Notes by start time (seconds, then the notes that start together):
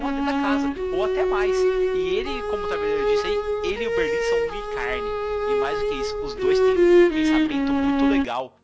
0.00 C#4
0.76 F#4
2.24 G#4
3.75 A#4
4.49 G#4
6.38 F#4
6.75 F4
7.10 D#4
7.50 C#4